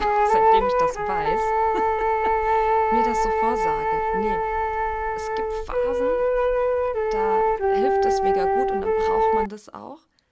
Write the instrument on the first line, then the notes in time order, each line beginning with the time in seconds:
flute
0.00 G#4
0.28 A4
0.60 B4
0.94 G#4
1.24 A4
5.71 B4
6.94 A4
7.59 G4
8.83 A4